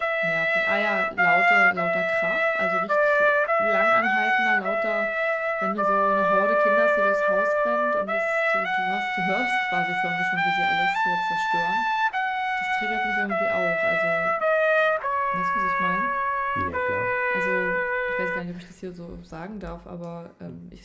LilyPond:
\new Staff \with { instrumentName = "trumpet" } { \time 4/4 \tempo 4 = 104 e''2 f''4 e''4~ | e''4 d''4 e''4 fis''4 | e''2 d''2~ | d''2 e''4 fis''4~ |
fis''2 g''4 a''4~ | a''4 fis''2 e''4~ | e''4 dis''4 cis''2~ | cis''4 b'2. | }